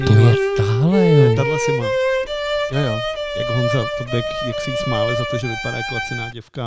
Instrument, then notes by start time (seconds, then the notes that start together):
violin
0.00 G4
0.91 A4
1.36 A#4
1.80 C5
2.26 D5
2.72 D#5
3.15 D5
4.07 D#5
4.52 D5
5.42 G5